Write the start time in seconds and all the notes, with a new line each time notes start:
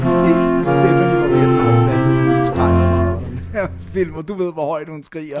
0.00 F3 A3 C4 F4
0.63 C#3 A#3 F4 A#4
1.26 C3 C4 A4
1.62 A#2
1.89 C3 E4 G4
2.23 A#3
2.52 F2 A3 C4 F4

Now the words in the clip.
det, Stephanie var ved at drive mig til vanvid, fordi hun skreg så meget under den her film, og du ved, hvor højt hun skriger.